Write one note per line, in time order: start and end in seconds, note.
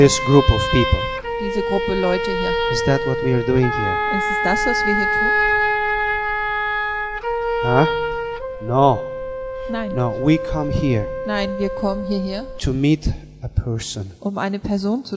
0.00 1.20 C5
1.23 3.61 A#4
3.61 7.21 G#4
7.23 8.39 A#4
8.39 12.59 C5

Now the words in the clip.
This group of people. Diese Gruppe Leute hier. Is that what we are doing here? Ist es das, was wir hier tun? Huh? No. Nein. No. We come here Nein, wir kommen hierher, to meet a person, um eine Person zu